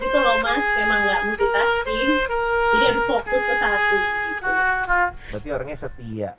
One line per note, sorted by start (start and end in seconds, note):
0.00 0.45 C5
0.45 1.38 G#4
1.38 1.85 A#4
1.85 2.29 C5
2.29 3.22 A#4
3.26 4.42 G#4
4.42 4.87 F#4
4.87 5.10 F4